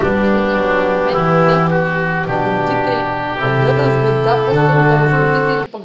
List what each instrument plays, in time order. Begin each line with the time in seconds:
0.00 double bass G3, trombone B3, oboe D4, violin G4
0.57 double bass F#3
1.12 double bass E3, oboe E4
1.70 oboe F#4
2.25 double bass B2, trombone D4, oboe G4
3.38 double bass C3, trombone E4, violin A4
4.51 double bass D3, trombone D4, oboe F#4
5.08 trombone C4